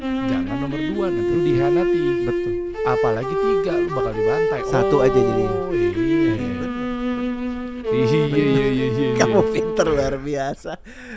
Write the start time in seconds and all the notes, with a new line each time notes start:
0.00 C4
0.48 C#4
0.71 D#4
0.94 F4
2.74 A4
3.21 G4
3.69 F4
3.88 G4
4.13 A4
4.57 G4
5.70 F4
5.95 E4
6.38 B3
7.84 A3
8.30 G#3
8.77 A3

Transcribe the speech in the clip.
jangan nomor dua, nanti lu Betul. dihianati. Betul. Apalagi tiga, lu bakal dibantai. Satu oh, aja jadinya. iya. Iya bener, bener. Iya, iya, iya, iya, iya. Kamu pinter luar biasa.